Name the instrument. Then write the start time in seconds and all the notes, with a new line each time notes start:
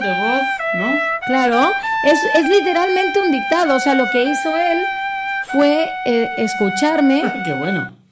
trumpet
0.00 G5
0.59 E5
1.21 F#5
1.52 G5
1.82 A5
2.42 G5
3.64 F#5
4.25 G5
5.47 F#5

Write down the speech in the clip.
de voz, ¿no? Claro, es, es literalmente un dictado. O sea, lo que hizo él fue eh, escucharme, Qué bueno.